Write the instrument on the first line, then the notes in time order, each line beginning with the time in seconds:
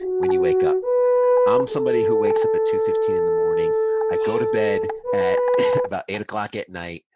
horn
0.00 F#4
0.82 B4
1.67 A4
5.03 B4